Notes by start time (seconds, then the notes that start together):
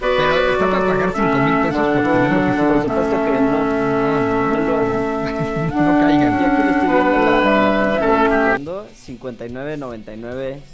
0.00 B3 F#4 B4 D5
0.58 F#3 A4
1.13 A3 C#4 E5
1.69 D3 D4 F#5
2.02 E3
2.28 F#3
2.56 D3
2.85 A3 C#4 E5
5.69 D4 F#5
6.30 C#4
6.86 B3 B4
7.13 A3
7.42 G3 E5
7.97 A3 C#4 A4
8.30 G4